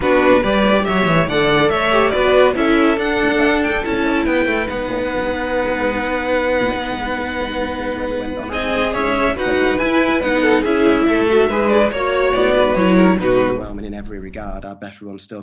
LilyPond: <<
  \new Staff \with { instrumentName = "violin" } { \time 4/4 \tempo 4 = 141 b'4 d''4 e''4 fis''4 | e''4 d''4 e''4 fis''4~ | fis''8 g''8 a''4 g''4 fis''4~ | fis''1~ |
fis''1 | gis''4 e''4 fis''4 gis''4 | fis''4 e''2~ e''8 d''8 | cis''4 d''4 cis''4 b'4 | }
  \new Staff \with { instrumentName = "violin" } { \time 4/4 fis'4 b'4 cis''4 d''4 | cis''4 b'4 a'2~ | a'2 b'2~ | b'1~ |
b'1 | dis''4 cis''4 b'2~ | b'8 a'8 gis'4 a'4 b'4 | cis''4. b'4 ais'8 fis'4 | }
  \new Staff \with { instrumentName = "viola" } { \time 4/4 d'4 g'2 a'4~ | a'8 g'8 fis'4 e'4 d'4~ | d'4 e'2 dis'4~ | dis'1~ |
dis'1 | gis'2 fis'4 e'4 | dis'4 e'4. fis'8 gis'4 | fis'2 e'4 dis'4 | }
  \new Staff \with { instrumentName = "cello" } { \time 4/4 b4 g4 fis8 e8 d4 | a4 b4 cis'4 d'4~ | d'4 cis'4 b8 a8 b4~ | b1~ |
b1 | c'4 cis'4 dis'4 e'4 | b4 cis'4 a4 gis4 | ais4 b4 fis4 b,4 | }
>>